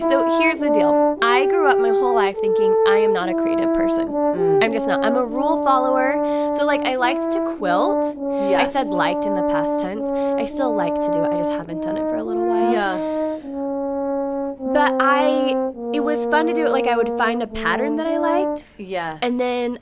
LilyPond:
\new Staff \with { instrumentName = "horn" } { \time 4/4 \tempo 4 = 103 e'4 d'4 g'2 | a'4. e'4. d'8 g'8 | cis'4 d'2. | e'4 d'4 cis'4 d'4~ |
d'4 cis'4 d'2 | dis'4 f'4 dis'4 cis'4~ | cis'4 c'2 ais4~ | ais2 a4 d'4 | }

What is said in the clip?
So, here's the deal. I grew up my whole life thinking I am not a creative person. Mm. I'm just not. I'm a rule follower. So, like, I liked to quilt. I said liked in the past tense. I still like to do it. I just haven't done it for a little while. Yeah. But I, it was fun to do it. Like, I would find a pattern that I liked, Yes. and then